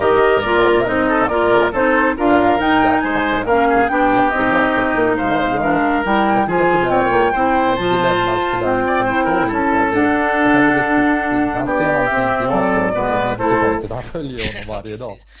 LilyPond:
<<
  \new Staff \with { instrumentName = "flute" } { \time 4/4 \tempo 4 = 139 dis''4 d''4 dis''4 d''4 | c''4 f''4 g''4 gis''4 | f''4 g''4 dis''2 | f''2 g''4 gis''4 |
g''2 a''2 | g''2 a''4 fis''4~ | fis''2. d''4 | e''4 d''2 c''4 | }
  \new Staff \with { instrumentName = "oboe" } { \time 4/4 ais'2~ ais'8 a'8 ais'4 | a'4 ais'2 c''4 | ais'8 gis'8 g'2. | c''4 ais'2 gis'4 |
cis''4 c''2.~ | c''8 d''8 c''8 ais'8 a'2~ | a'2. g'4~ | g'4 a'4 b'4 a'4 | }
  \new Staff \with { instrumentName = "clarinet" } { \time 4/4 g'4 f'4 dis'4 f'4 | dis'4 f'4 dis'2 | cis'4 d'4 dis'2~ | dis'4 d'4 e'4 f'4~ |
f'4 e'4 f'2~ | f'4 e'2 d'4~ | d'1 | c'2 b4 e'4 | }
  \new Staff \with { instrumentName = "bassoon" } { \time 4/4 dis4 ais4 c'4 ais4 | c'4 d'4 dis'4 gis4 | ais4 b4 c'4. ais8 | gis2 g4 f4 |
c'8 ais8 c'4 f4 f'4 | c'2 cis'4 d'4~ | d'2. b4 | c'4 fis4 gis4 a4 | }
>>